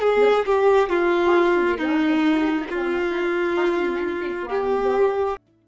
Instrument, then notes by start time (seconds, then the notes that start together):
violin
0.00 G#4
0.45 G4
0.89 F4
1.77 D#4
2.69 F4
4.48 G4